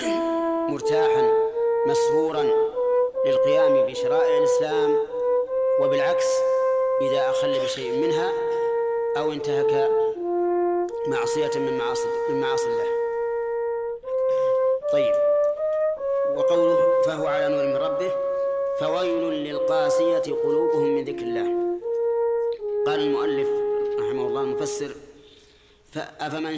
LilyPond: \new Staff \with { instrumentName = "horn" } { \time 4/4 \tempo 4 = 77 e'4 a'4 ais'4 a'8 b'8 | c''4 b'4 a'8 b'8 c''4~ | c''2 ais'2 | a'4 f'4 ais'2~ |
ais'2 c''4 d''4 | dis''8 cis''8 c''4 cis''2~ | cis''4 c''4 ais'4 f'4 | ais'4 gis'2. | }